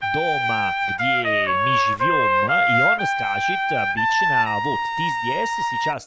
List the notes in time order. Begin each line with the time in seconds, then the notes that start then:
0.01 G5
0.98 F5
1.24 D#5
1.46 C#5
1.99 C5
2.48 F5
2.98 G5
3.96 A5
4.46 A#5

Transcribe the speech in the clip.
дома, где мы живем, и он скажет обычно, вот, ты здесь, сейчас